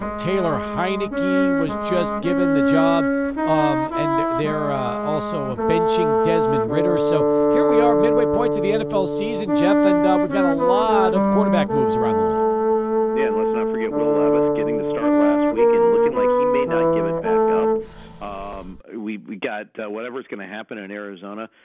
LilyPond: \new Staff \with { instrumentName = "bassoon" } { \time 4/4 \tempo 4 = 108 gis2 cis'4 gis4 | cis'2 dis'4 e'4 | gis2 a2 | d1~ |
d4 d'4. cis'8 b8 a8 | g4 a2.~ | a4 d2 d'4 | ais4 b4 e4 a4 | }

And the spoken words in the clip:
Taylor Heinicke was just given the job, um, and they're uh, also benching Desmond Ridder. So here we are, midway point to the NFL season, Jeff, and uh, we've got a lot of quarterback moves around the league. Yeah, and let's not forget Will Levis getting the start last week and looking like he may not give it back up. Um, we we got uh, whatever's going to happen in Arizona.